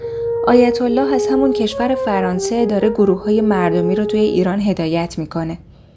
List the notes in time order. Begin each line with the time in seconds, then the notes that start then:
0.00 A#4
0.84 G#4
1.69 C#5
1.90 C5
2.10 A#4
2.32 G4
2.56 G#4
2.78 A#4
2.96 G4
3.20 G#4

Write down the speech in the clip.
آیت الله از همون کشور فرانسه داره گروه های مردمی رو توی ایران هدایت می‌کنه.